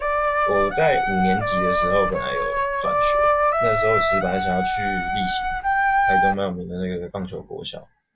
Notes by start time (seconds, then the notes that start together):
0.00 D5
0.70 F#5
1.40 D5
2.13 C#5
2.82 D5
3.52 E5
4.21 F#5
5.62 G5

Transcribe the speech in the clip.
我在五年级的时候本来有转学，那时候其实本来想要去力行，台中蛮有名的那个棒球国小，